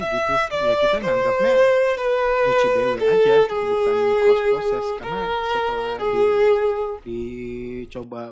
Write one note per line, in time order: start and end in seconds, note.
0.00 0.50 E5
0.50 1.00 D5
1.02 1.97 C5
1.97 2.97 B4
2.99 3.49 A4
3.49 4.99 G#4
5.02 5.98 A#4
5.98 6.98 G#4